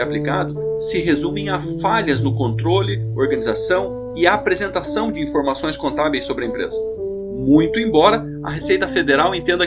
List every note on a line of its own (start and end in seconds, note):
0.01 0.54 D3
0.54 1.08 A3
1.09 1.62 D3
1.62 2.13 E3
2.13 3.20 A2
3.22 3.74 A3
3.74 4.28 B3
4.30 4.83 C#4
4.84 5.37 D4
5.37 5.89 C#4
5.89 6.13 D4
6.13 6.40 C#4
6.45 6.69 B3
6.69 6.96 A3
6.96 7.50 G3
7.51 8.03 A3
8.03 8.56 D3
8.60 8.85 D4
8.85 9.12 C4
9.12 9.65 B3